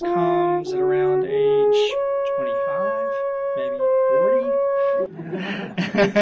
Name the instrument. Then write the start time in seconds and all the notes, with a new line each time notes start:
horn
0.01 F4
0.65 F#4
1.27 G#4
1.89 C#5
3.79 C5
4.42 C#5